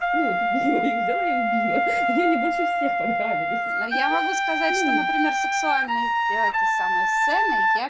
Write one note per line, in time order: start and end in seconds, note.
0.00 3.90 F5
3.90 5.86 G5
5.87 6.52 A#5
6.53 7.80 A5